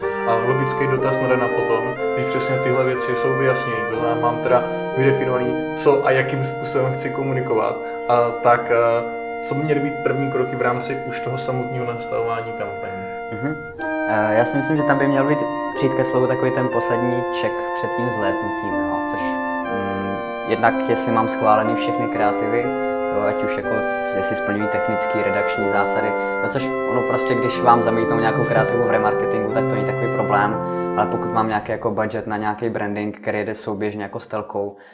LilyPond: <<
  \new Staff \with { instrumentName = "trumpet" } { \time 4/4 \tempo 4 = 61 d''4 dis''4 f''4 d''4 | g''2 f''2~ | f''1~ | f''2 g''4 ais''4~ |
ais''4 a''2. | g''2 f''2 | g''4 f''2 e''4 | d''2 e''4 a'4 | }
  \new Staff \with { instrumentName = "horn" } { \time 4/4 ais'8 a'8 g'4 c''4 ais'4~ | ais'1~ | ais'1~ | ais'2. d''4 |
c''2. d''4~ | d''4 c''4. b'8 c''4 | d''4 c''4 b'4 g'4 | a'4 g'2 f'4 | }
  \new Staff \with { instrumentName = "trombone" } { \time 4/4 g'8 f'8 dis'8 d'8 c'4 f'4 | dis'2 d'2~ | d'1~ | d'2 dis'4 f'4 |
g'4 f'2.~ | f'4 e'4 f'8 g'8 gis'4 | g'4 a'4 d'4 c'4~ | c'4 b4 c'2 | }
  \new Staff \with { instrumentName = "tuba" } { \time 4/4 g4 c'8 ais8 a4 ais4 | dis8 f8 g8 dis8 ais2~ | ais1~ | ais2 dis'4 d'4 |
e'4 f'4. e'8 d'8 c'8 | ais4 c'4 d'4 c'4 | b4 a4 g4 c'4 | f8 d8 g4 c4 f4 | }
>>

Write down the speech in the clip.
A logický dotaz na Dana potom, když přesně tyhle věci jsou vyjasněné, to znamená, mám teda vydefinovaný, co a jakým způsobem chci komunikovat, a tak a, co by měly být první kroky v rámci už toho samotného nastavování kampaní? Mhm. Eh, Já si myslím, že tam by měl být přijít ke slovu takový ten poslední ček před tím zlétnutím, jo? což mm, jednak, jestli mám schválený všechny kreativy, jo, ať už jako, jestli splňují technické, redakční zásady, jo, což ono prostě, když vám zamítnou nějakou kreativu v remarketingu, tak to není takový problém, ale pokud mám nějaký jako budget na nějaký branding, který jde souběžně jako s telkou,